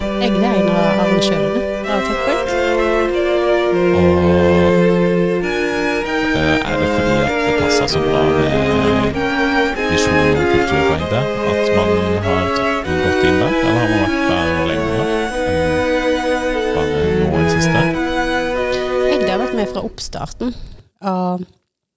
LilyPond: <<
  \new Staff \with { instrumentName = "violin" } { \time 4/4 \tempo 4 = 97 d''2. e''4 | f''8 e''8 d''4 c''2~ | c''8. gis''4 g''4 f''4~ f''16~ | f''8. dis''2 g''4 gis''16~ |
gis''8. f''4 dis''2 e''16~ | e''8. fis''4 gis''2 fis''16~ | fis''1 | gis''4 fis''4 dis''2 | }
  \new Staff \with { instrumentName = "violin" } { \time 4/4 b'2. c''4~ | c''4. ais'4~ ais'16 a'4~ a'16~ | a'8. ais'2 c''4 ais'16~ | ais'16 gis'8 g'4 gis'4 ais'4 gis'16~ |
gis'4~ gis'16 ais'8 c''2 cis''16~ | cis''8. b'2 cis''4~ cis''16~ | cis''8. b'2 a'4~ a'16 | gis'8 ais'8 b'2. | }
  \new Staff \with { instrumentName = "viola" } { \time 4/4 g'1 | f'1~ | f'4.~ f'16 dis'2 d'16~ | d'8. ais4 c'4 cis'4 dis'16~ |
dis'8. f'8 g'8 gis'2~ gis'16~ | gis'8. fis'4 e'2~ e'16~ | e'8. dis'2.~ dis'16 | e'2 fis'2 | }
  \new Staff \with { instrumentName = "cello" } { \time 4/4 g2. c'8 ais8 | a4 ais4 f2~ | f8. d'4 dis'4 gis4 ais16~ | ais8. dis4 gis4 ais4 c'16~ |
c'8. cis'4 gis2 cis'16~ | cis'8. dis'4 e'8 dis'8 cis'8 b8 a16~ | a8. b2~ b8. fis8 | e4 b2. | }
>>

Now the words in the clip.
Egde er en av arrangørene av Techpoint. Og er det fordi at det passer så bra med visjoner og kultur for Egde at man har eh, gått inn der? Eller har man vært der lenger enn bare nå i det siste? Egde har vært med fra oppstarten av